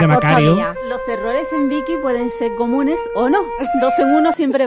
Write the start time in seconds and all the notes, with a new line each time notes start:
0.00 D5
0.74 C5
2.18 A#4
3.62 F5